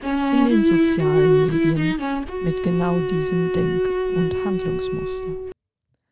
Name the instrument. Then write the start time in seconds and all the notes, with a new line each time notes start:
viola
0.02 C#4
0.50 E4
0.99 F#4
1.51 E4
1.76 D#4
1.99 C#4
2.28 F#4